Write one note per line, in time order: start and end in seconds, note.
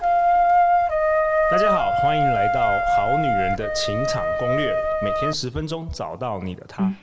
0.00 0.89 F5
0.89 1.77 D#5
1.77 3.57 F5
3.59 5.33 D#5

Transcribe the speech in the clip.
大家好，欢迎来到《好女人的情场攻略》，每天十分钟，找到你的他。